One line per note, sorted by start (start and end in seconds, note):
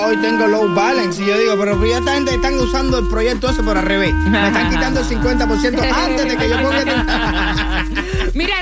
0.00 0.57 D#4
0.58 1.15 F4
1.16 1.67 G4
1.67 3.39 F4
3.44 5.15 D#4
5.15 5.71 D4
5.71 7.99 D#4